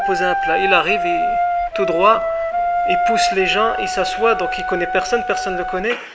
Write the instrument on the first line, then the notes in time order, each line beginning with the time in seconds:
flute
0.00 G5
0.86 F5
1.71 E5
2.51 F5
3.36 F#5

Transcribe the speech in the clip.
posé un plat. Il arrive, tout droit, il pousse les gens, il s'assoit, donc il connaît personne, personne ne le connaît,